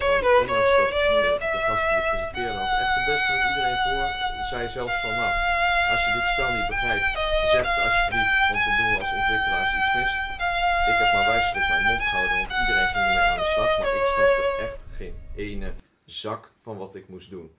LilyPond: \new Staff \with { instrumentName = "violin" } { \time 4/4 \tempo 4 = 130 cis''8 b'8 cis''4 d''4 e''4~ | e''4 fis''2.~ | fis''2~ fis''8 f''4.~ | f''2~ f''8 g''4 dis''8~ |
dis''8 f''4 g''4 gis''4 g''8~ | g''2~ g''8 f''4.~ | f''4 g''4 gis''4 fis''4 | f''4 dis''4 cis''2 | }